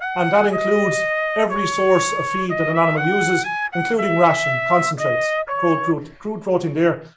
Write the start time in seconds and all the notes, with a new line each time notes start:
0.00 F#5
0.52 D#5
1.49 C#5
2.49 D#5
2.74 E5
2.96 F#5
3.44 G#5
3.72 F#5
3.97 E5
4.97 D#5
5.47 C#5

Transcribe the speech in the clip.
and that includes every source of feed that an animal uses, including ration, concentrates, crude, crude protein there.